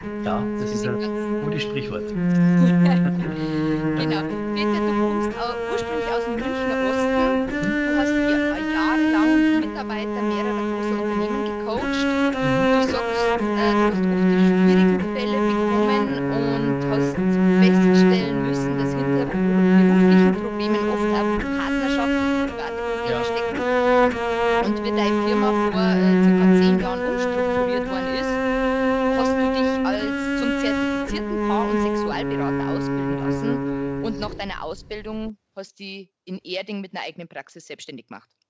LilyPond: \new Staff \with { instrumentName = "cello" } { \time 4/4 \tempo 4 = 56 gis2 f4 dis4 | gis4 ais4 c'4 d'4 | dis'4 gis2 cis'8 c'8 | ais8 gis8 fis4 gis4 cis4 |
fis4 cis4 fis4 gis4 | cis'4 ais4 b8 ais8 gis4 | fis4 b4 c'2 | cis'4 gis4 cis2 | }